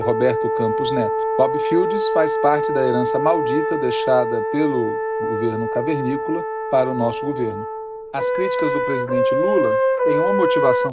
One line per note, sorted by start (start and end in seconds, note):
0.00 8.17 A4
8.17 9.07 B4
9.08 9.98 C5
9.98 10.89 B4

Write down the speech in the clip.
Roberto Campos Neto. Bob Fields faz parte da herança maldita deixada pelo governo cavernícola para o nosso governo. As críticas do presidente Lula têm uma motivação